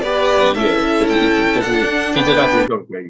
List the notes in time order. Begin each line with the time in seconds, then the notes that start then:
0.00 B3 G4 B4 D5
0.54 C#4 E4 A4 E5
1.09 G5
1.60 D4 F#5
2.13 B3 B4 G5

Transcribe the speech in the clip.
十一月，就是一直就是，其实这段时间就很规律。